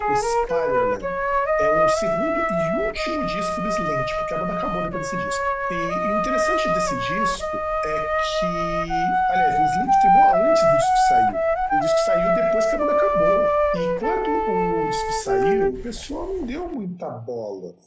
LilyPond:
\new Staff \with { instrumentName = "flute" } { \time 4/4 \tempo 4 = 122 gis'8 ais'8 b'4 cis''4 dis''4 | e''2 dis''2~ | dis''2 cis''2 | dis''2 cis''4 dis''4~ |
dis''2 fis''2 | g''4 e''4 fis''4 e''8 fis''16 g''16 | e''2 d''2 | b'8 a'2~ a'8 g'4 | }